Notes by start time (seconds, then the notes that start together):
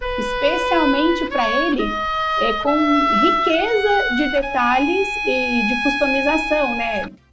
0.01 B4
1.30 C#5
1.78 D#5
2.66 E5
3.53 F#5
4.42 G#5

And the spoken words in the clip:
especialmente para ele, é, com riqueza de detalhes e de customização, né?